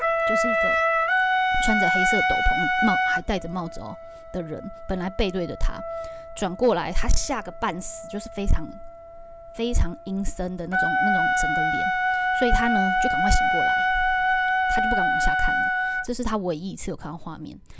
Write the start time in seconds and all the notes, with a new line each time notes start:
0.00 E5
1.07 F#5
3.20 E5
10.71 F#5